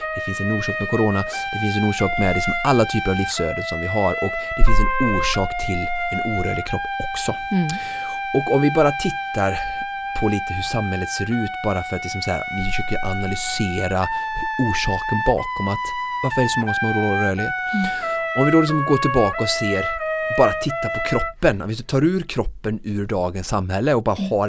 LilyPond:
\new Staff \with { instrumentName = "trumpet" } { \time 4/4 \tempo 4 = 90 dis''2 g''4 f''4 | g''4 e''2 c''4 | f''2 g''2~ | g''1~ |
g''4 fis''2.~ | fis''4 a''2 b''4~ | b''8 a''8 g''4 fis''4 e''4 | cis''4 e''4 dis''4 e''4 | }